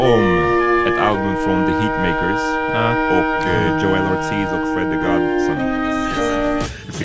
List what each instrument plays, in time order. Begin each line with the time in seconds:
0.00 tuba A#3, viola F4, oboe D5, clarinet A#5
0.59 clarinet G#5
1.10 viola D#4, tuba D#4, oboe A#4, clarinet G5
3.35 tuba D#3
4.46 tuba D#4
5.00 tuba D4, viola F4
5.54 tuba C4, viola D#4, oboe D#5
6.14 tuba A#3, viola D4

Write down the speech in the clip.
om ett album från The Heatmakers och eh, Joel Ortiz och Fred the Godson. The